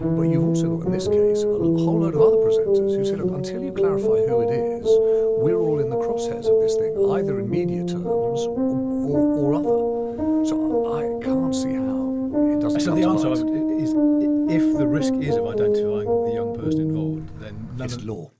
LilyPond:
\new Staff \with { instrumentName = "tuba" } { \time 4/4 \tempo 4 = 112 e4. fis8 gis4 e4 | a4 g4 fis4 g8 a8 | ais4 a2 ais4 | a4 g4 f4 ais4 |
c'4 d'4 ais4 dis'4 | ais4 c'2 d'4 | dis'2 d'4 dis'8 d'8 | c'8 ais8 gis4 ais4 dis4 | }